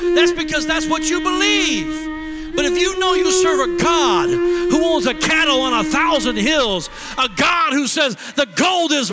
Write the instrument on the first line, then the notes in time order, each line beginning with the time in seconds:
viola
0.00 F4
0.35 D#4
2.52 F4
2.92 F#4
3.63 F4
5.11 D#4